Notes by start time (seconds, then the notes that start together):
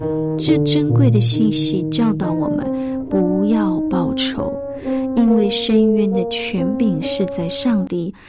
0.00 D#3
0.46 D3
0.88 A#2
1.31 D#3
2.22 D#4
2.40 D4
2.61 C4
3.10 D4
3.51 D#4
3.90 C4
4.36 C#4
4.84 C4
5.27 A#3
5.69 A3
6.11 A#3
6.57 C4
7.01 C#4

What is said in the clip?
这珍贵的信息教导我们不要报仇，因为伸冤的权柄是在上帝，